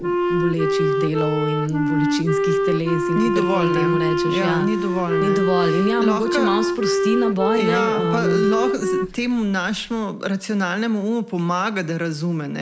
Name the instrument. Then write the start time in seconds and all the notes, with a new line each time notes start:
clarinet
0.00 F4
0.55 G4
1.10 A4
1.69 D4
2.23 G4
2.83 F4
5.06 G4
6.21 F4
6.77 G4
7.36 A4
8.21 G4
8.77 F#4